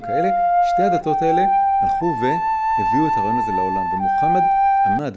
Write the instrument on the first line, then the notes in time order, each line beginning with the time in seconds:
flute
0.00 F5
1.01 G5
2.00 A5
3.99 G5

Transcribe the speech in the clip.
כאלה. שתי הדתות האלה הלכו והביאו את הרעיון הזה לעולם, ומוחמד עמד